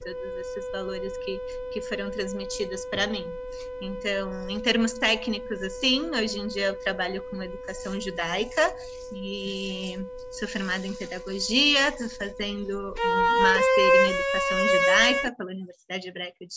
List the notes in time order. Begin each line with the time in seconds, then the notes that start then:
0.01 B4
12.97 A#4
13.55 C5
14.07 C#5